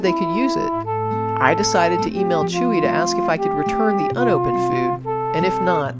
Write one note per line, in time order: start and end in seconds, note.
0.00 0.83 E4
0.83 2.08 A4
2.10 2.49 G4
2.49 3.33 F4
3.34 4.14 G4
4.14 4.97 F4
5.04 5.82 A4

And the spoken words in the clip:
they could use it. I decided to email Chewy to ask if I could return the unopened food, and if not,